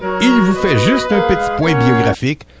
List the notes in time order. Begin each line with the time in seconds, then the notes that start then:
0.00 F#3 F#4 A#4 C#5
0.54 B3 B4 D#5
1.08 A#3 G#4 F5
1.35 G#3
1.60 A#3 C#4 C#5 F#5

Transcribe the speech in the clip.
il vous fait juste un petit point biographique